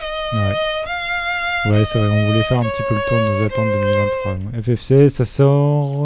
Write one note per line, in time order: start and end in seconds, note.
0.00 0.85 D#5
0.85 1.72 F5
1.73 2.60 D#5
2.62 3.49 C#5
3.49 4.36 C5